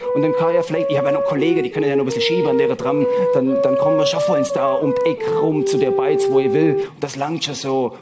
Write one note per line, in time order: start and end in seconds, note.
0.00 0.69 B4
0.70 1.35 C#5
1.35 1.70 F#4
1.71 2.06 G#4
2.07 2.76 A#4
2.78 3.45 B4
3.45 4.14 C#5
4.14 4.48 D5
4.48 4.82 C#5
4.82 5.16 B4
5.17 5.50 A4
5.50 6.88 G4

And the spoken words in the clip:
Und dann kann ich ja vielleicht, ich habe ja noch Kollegen, die können ja noch ein bisschen schieben an der dran, dann, dann kommen wir schon vollends da um die Eck rum zu der Beiz, wo ich will. Und das langt schon so.